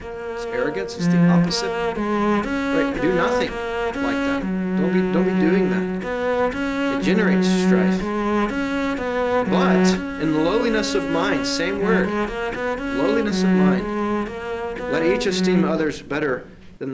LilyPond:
\new Staff \with { instrumentName = "cello" } { \time 4/4 \tempo 4 = 122 ais2 f4 ais4 | gis4 cis'4 b4 ais4 | cis'4 fis2.~ | fis16 b4 cis'4 fis4.~ fis16~ |
fis16 gis4 cis'4 b4 fis8.~ | fis16 cis'2.~ cis'8. | fis8 gis8 ais8 b8 cis'4 fis4 | gis4 ais4 b4 fis4 | }